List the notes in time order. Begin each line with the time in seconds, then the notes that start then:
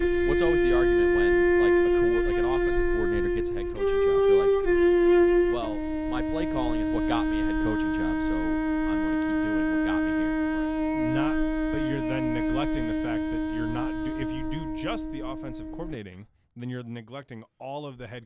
0.00 F4
3.77 G4
4.64 F4
5.61 D#4